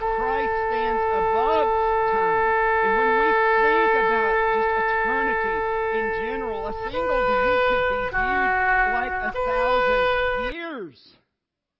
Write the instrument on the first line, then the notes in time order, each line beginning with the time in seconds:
oboe
0.00 A4
6.93 B4
8.12 F#4
9.34 B4